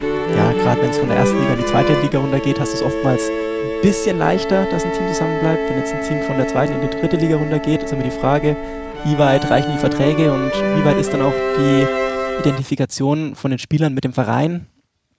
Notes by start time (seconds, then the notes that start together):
0.00 D3 D4 F#4 A4
0.26 E3 G4
0.53 F#3 A4
0.78 D3
1.05 G3 G4 B4
1.30 E4 C#5
1.55 G#3 F4 B4 D5
2.10 A3 E4 A4 C#5
4.20 C#4 E5
8.94 D3 D4 F#5
9.99 F#4 D5
10.50 G3 G4 B4
11.04 C4 C5 E5